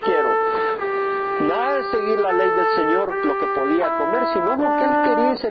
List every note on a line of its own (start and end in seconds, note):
0.01 0.78 A4
0.78 2.28 G4
2.28 3.05 A4
3.10 3.81 G4
3.81 4.58 E4
4.59 5.36 D4